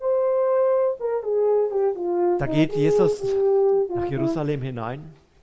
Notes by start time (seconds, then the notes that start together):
0.00 C5
0.99 A#4
1.23 G#4
1.70 G4
1.95 F4
2.44 D#4
2.69 G#4
3.18 G4
3.89 F4
4.16 E4